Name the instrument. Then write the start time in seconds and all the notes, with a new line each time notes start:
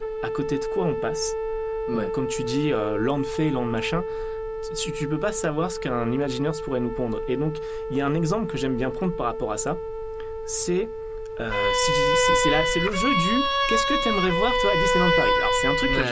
oboe
0.00 A4
11.50 B4
12.92 C#5
14.28 B4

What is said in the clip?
à côté de quoi on passe. Ouais. Comme tu dis, euh, land fait, land machin. Tu, tu peux pas savoir ce qu'un Imagineers pourrait nous pondre. Et donc, il y a un exemple que j'aime bien prendre par rapport à ça. C'est euh, c'est le jeu du qu'est-ce que t'aimerais voir toi à Disneyland Paris? Alors c'est un truc que, Ouais.